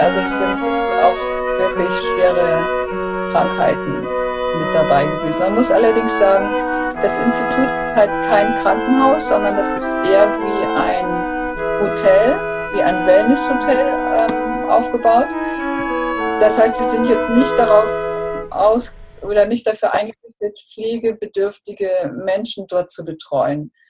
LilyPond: <<
  \new Staff \with { instrumentName = "flute" } { \time 4/4 \tempo 4 = 104 fis''4 f''4 dis''4 cis''4 | dis''4 cis''2 dis''4~ | dis''4 e''4 fis''2 | e''2 g''4 fis''4~ |
fis''4 e''4 fis''2 | e''2 fis''2~ | fis''2 gis''2 | fis''4. e''2~ e''8 | }
  \new Staff \with { instrumentName = "oboe" } { \time 4/4 ais'8 b'8 cis''4. b'8 ais'8 cis''8 | b'4 ais'2 b'4~ | b'2 cis''4 b'8 fis'8 | gis'2 b'4 c''4 |
b'8 a'8 g'4 c''4 b'4~ | b'1~ | b'2. cis''4~ | cis''4 b'2. | }
  \new Staff \with { instrumentName = "clarinet" } { \time 4/4 cis'4. fis'2~ fis'8~ | fis'1~ | fis'4 e'2 dis'4 | b2 e'2 |
dis'4 e'2 dis'4 | gis'2 dis'2~ | dis'2 e'2~ | e'4 dis'4 gis'2 | }
  \new Staff \with { instrumentName = "bassoon" } { \time 4/4 fis8 gis8 ais4 b4 fis8 ais8 | b4 fis2 b4 | fis4 gis4 a4 b4 | e2. a4 |
b8 c'4 b8 a4 b4 | e2 b2~ | b2 e'8 dis'8 cis'8 b8 | a4 b4 e2 | }
>>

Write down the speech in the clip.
Also es sind auch wirklich schwere Krankheiten mit dabei gewesen. Man muss allerdings sagen, das Institut ist halt kein Krankenhaus, sondern das ist eher wie ein Hotel, wie ein Wellnesshotel ähm, aufgebaut. Das heißt, sie sind jetzt nicht darauf aus oder nicht dafür eingerichtet, pflegebedürftige Menschen dort zu betreuen,